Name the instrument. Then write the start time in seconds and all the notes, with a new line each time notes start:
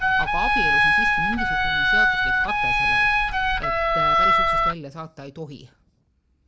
oboe
0.00 F#5
0.26 G#5
1.37 F#5
2.47 G#5
3.32 F#5
3.62 E5